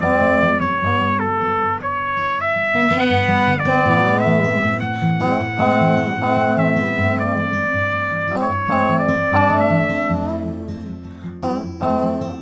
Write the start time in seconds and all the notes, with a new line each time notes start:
0.00 D5
0.59 C#5
1.18 A4
1.82 C#5
2.40 E5
2.99 F#5
3.59 D5
4.19 E5
4.79 F#5
6.58 E5
7.19 D5
8.40 C#5
8.98 D5
9.59 E5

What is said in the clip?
oh oh, and here I go. Oh oh oh oh oh oh